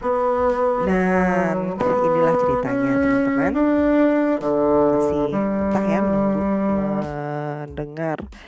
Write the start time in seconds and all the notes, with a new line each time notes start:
0.01 B3
0.88 F#3
1.77 B3
2.64 C#4
3.53 D4
4.40 D3
5.31 G3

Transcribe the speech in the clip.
Dan inilah ceritanya teman-teman Masih betah ya menunggu mendengar